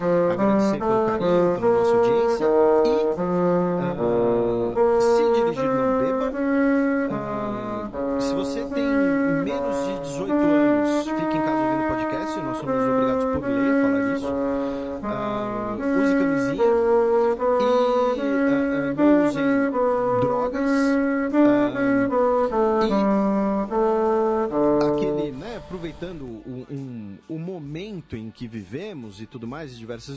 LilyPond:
\new Staff \with { instrumentName = "bassoon" } { \time 4/4 \tempo 4 = 76 f8 g8 a8 f8 ais4 dis4 | f4 ais,4 ais4 c'4 | cis'4 gis4 cis4 cis'4 | cis4 d'4 dis'2 |
c'4 cis'4 cis4 gis4 | cis'4 ais4 b4 cis'4 | d'8 cis'8 b4 cis'4 d'8 cis'8 | b8 a8 g4 a4 d4 | }